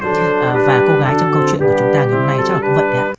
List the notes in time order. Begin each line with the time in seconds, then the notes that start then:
0.00 F#3 D4 A4 C5
0.51 G3 G4 B4
1.04 D3 F#4 A4
1.34 C4
1.56 G3 B3 D4 G4
2.09 C4 E4
2.37 F#4 A4
2.60 D4 G4 B4
2.89 B4